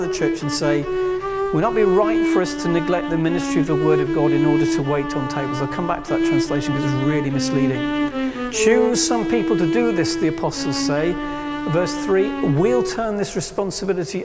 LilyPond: \new Staff \with { instrumentName = "viola" } { \time 4/4 \tempo 4 = 148 fis'8 e'8 d'8 e'8 fis'4 g'4 | fis'4 e'4 d'2 | cis'4 fis'4 e'2 | d'2. e'4 |
d'2 c'4 d'4 | c'8 b8 a4 e'2~ | e'2 cis'4 d'4~ | d'2 cis'4 fis'4 | }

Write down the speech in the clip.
the church and say, Would not be right for us to neglect the ministry of the word of God in order to wait on tables. I'll come back to that translation because it's really misleading. Choose some people to do this, the apostles say. Verse 3 We'll turn this responsibility